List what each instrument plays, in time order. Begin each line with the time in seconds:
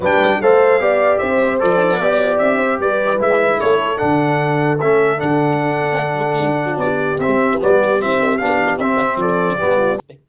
0.00 tuba G3, trombone D4, horn B4, trumpet G5
0.41 tuba A3, trombone A4, horn C5, trumpet F5
0.79 tuba B3, trombone G4, horn D5
1.18 tuba C4, horn C5, trumpet E5
1.59 tuba F3, trombone A4, trumpet D5
1.99 tuba B3, trombone G4, horn D5
2.38 tuba C4, trumpet E5
2.57 horn C5
2.79 tuba G3, horn B4, trumpet D5
3.19 tuba G#3, trombone E4, trumpet E5
3.60 tuba A3, horn A4, trumpet C#5
3.97 tuba D3, trombone D4, trumpet F#5
4.80 tuba A3, trombone C#4, trumpet E5
5.17 tuba D3, trombone D4, trumpet F#5
6.39 tuba D4
6.77 tuba B3, horn G4, trumpet D5
7.18 tuba C4, trombone C4, trumpet E5
7.59 tuba G3, trombone B3, trumpet D5
7.99 trombone C4, tuba C4, trumpet E5
8.37 tuba B3, trombone D4, trumpet F5
8.78 tuba C4, trombone C4, trumpet E5
9.17 tuba F3, horn A4, trumpet D5
9.58 tuba G3, trombone B3, horn G4
9.78 horn F4